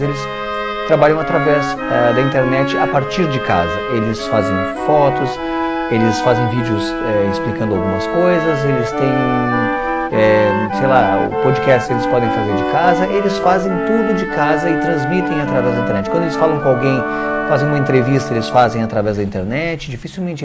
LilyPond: <<
  \new Staff \with { instrumentName = "flute" } { \time 4/4 \tempo 4 = 101 dis''2 f''8 fis''8 gis''4~ | gis''4 dis''2 e''4 | fis''4 gis''4 fis''4 gis''4~ | gis''4 e''2 fis''4 |
g''4 a''4 g''4 fis''4 | g''4 fis''4 e''2 | fis''2 e''4. d''8~ | d''1 | }
  \new Staff \with { instrumentName = "oboe" } { \time 4/4 c''2 cis''4 dis''4 | cis''4 c''2 cis''4 | b'1~ | b'4 cis''2 d''4~ |
d''4 c''4 b'4 c''4 | b'2. a'4~ | a'4. b'16 cis''16 b'4 a'4 | fis'1 | }
  \new Staff \with { instrumentName = "clarinet" } { \time 4/4 gis'2. dis'4 | f'8 fis'8 gis'2. | fis'4 e'4 dis'4 e'4~ | e'2 a'2 |
d'8 e'8 fis'4 d'4 a'4 | d'8 e'8 fis'8 d'8 g'4 cis'4 | d'2. cis'4 | a1 | }
  \new Staff \with { instrumentName = "bassoon" } { \time 4/4 gis2 cis'4 c'4 | cis'4 gis2 cis'4 | dis'4 e'4 b4 e'4 | e4 a2 d'4 |
b4 fis4 g4 a4 | b8 cis'8 d'8 b8 g8 e8 a4 | d2 g4 a4 | d1 | }
>>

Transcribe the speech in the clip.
eles trabalham através eh, da internet a partir de casa. Eles fazem fotos, eles fazem vídeos eh, explicando algumas coisas, eles têm, eh, sei lá, o podcast eles podem fazer de casa, eles fazem tudo de casa e transmitem através da internet. Quando eles falam com alguém, fazem uma entrevista, eles fazem através da internet, dificilmente